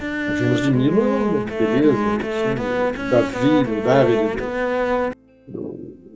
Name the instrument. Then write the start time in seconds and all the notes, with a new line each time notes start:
cello
0.00 D4
0.74 G#3
1.49 A3
1.83 G#3
2.22 A3
2.57 B3
2.96 C#4
3.33 B3
3.65 A3
4.39 B3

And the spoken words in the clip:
A Vênus de Milo é uma beleza, enfim, o Davi, o David do, do